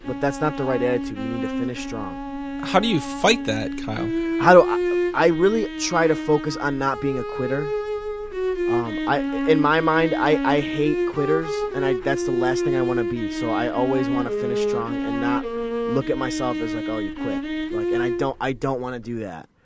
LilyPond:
\new Staff \with { instrumentName = "viola" } { \time 4/4 \tempo 4 = 105 cis'2 c'4 cis'4~ | cis'2. e'4 | f'4 dis'2. | gis'2~ gis'8 fis'8 f'8 dis'8 |
cis'4 dis'4 cis'8 dis'8 f'8 g'8 | gis'8 fis'8 f'2 dis'4 | cis'4 gis4 cis'4 ais4 | dis'2 cis'8 dis'8 f'4 | }